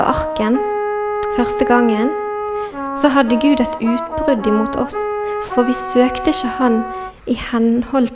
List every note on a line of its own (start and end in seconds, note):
0.00 0.53 D#4
0.53 2.71 G#4
2.71 3.26 C#4
3.26 3.81 D#4
3.84 4.10 E4
4.10 4.38 D#4
4.39 4.92 C#4
4.92 5.47 G#4
5.49 7.14 F#4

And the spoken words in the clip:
arken, første gangen, så hadde Gud et utbrudd imot oss for vi søkte ikke Han i henhold